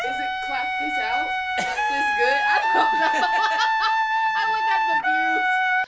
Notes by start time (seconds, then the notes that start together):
0.00 F#5
1.75 G#5
2.62 A5
5.03 F#5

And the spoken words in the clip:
Song. Is it clap this out? Clap this good? I don't know. I looked at the views,